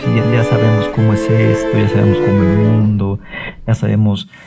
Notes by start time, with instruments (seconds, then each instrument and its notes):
0.00 cello B3, viola D4, violin G#4 D5
0.92 cello A3, viola E4, violin A4 C5
1.86 cello D3, viola F4, violin B4
2.36 cello E3, viola E4, violin G#4
2.61 viola D4